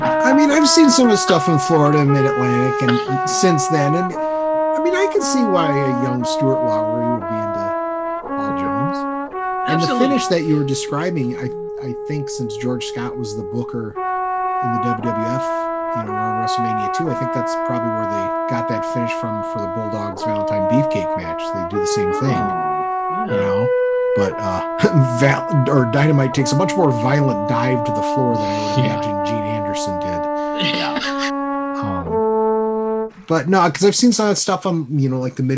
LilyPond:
\new Staff \with { instrumentName = "trombone" } { \time 4/4 \tempo 4 = 58 dis'8 e'8 fis'4 gis'4 fis'4 | dis'4 cis'4 dis'4 e'4 | cis'4 fis'4 gis'2~ | gis'4. fis'4 e'4 fis'8~ |
fis'8 e'2. dis'8~ | dis'8 e'8 gis'8 fis'4 b'4 e'8~ | e'4. d'2~ d'8~ | d'2 cis'4 a4 | }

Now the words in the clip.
I mean, I've seen some of the stuff in Florida and Mid Atlantic, and since then, and I mean, I can see why a young Stuart Lowry would be into Paul Jones. And the finish that you were describing, I I think since George Scott was the booker in the WWF, you know, around WrestleMania 2, I think that's probably where they got that finish from for the Bulldogs Valentine Beefcake match. They do the same thing. Oh, yeah. You know, but uh Val or Dynamite takes a much more violent dive to the floor than I would Yeah. imagine Gene Anderson did. Yeah. Um, but no, because I've seen some of that stuff on you know like the Mid